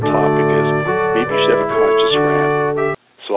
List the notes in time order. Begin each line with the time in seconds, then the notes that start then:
0.00 D3 A3 F#4 D5
0.85 F#3 F#4 A4
1.26 G#3 E4 B4
1.68 A3 A4 C#5
2.09 D3 F#4 D5
2.76 G4 E5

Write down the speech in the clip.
topic is. Maybe you should have a conscious rant. So